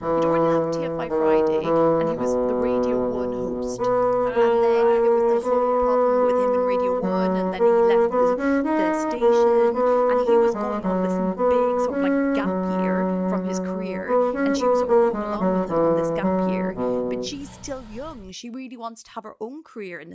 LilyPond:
\new Staff \with { instrumentName = "bassoon" } { \time 4/4 \tempo 4 = 111 e2 dis4 e4 | b,2. b4 | ais2 b2~ | b4 fis4 ais4 b8 cis'8 |
dis'4 ais4 b4 ais8 gis8 | fis4 b4 cis'4 fis4~ | fis2 b8 cis'8 b8 ais8 | gis8 fis8 e4 fis4 b,4 | }